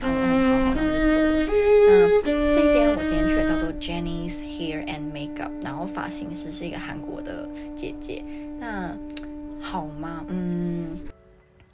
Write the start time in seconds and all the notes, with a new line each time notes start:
0.02 C4
0.75 D#4
1.47 G#4
2.25 D4
2.97 D#4
3.68 D4